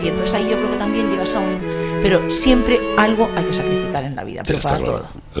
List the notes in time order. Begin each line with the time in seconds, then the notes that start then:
0.00 F#3 A3 F#4 D5
0.41 G#3 B3
0.80 A3 C#4 E4 C#5
1.19 D4 F#4
1.57 E3 E4 G#4 B4
2.38 A3 A4 C#5
2.79 G#3
3.16 F#3 F#4 D#5